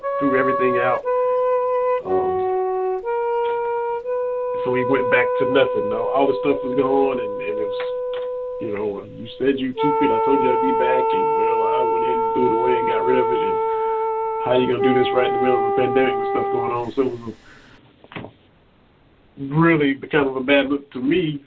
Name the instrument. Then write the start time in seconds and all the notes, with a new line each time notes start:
saxophone
0.00 C#5
1.03 B4
2.01 F#4
3.02 A#4
4.02 B4
9.75 A4
14.74 G4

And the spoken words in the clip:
threw everything out. Um, so he went back to nothing. No, all the stuff was gone, and, and it was you know, you said you keep it. I told you I'd be back, and well, I went ahead and threw it away and got rid of it. And how you gonna do this right in the middle of a pandemic with stuff going on? So it was a, really kind of a bad look to me.